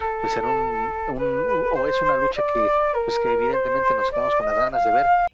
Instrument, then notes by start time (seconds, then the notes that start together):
flute
0.00 A4
1.18 B4
1.74 C5
2.36 D5
2.93 A#4
3.52 C5
4.11 D5
4.40 D#5
4.72 F5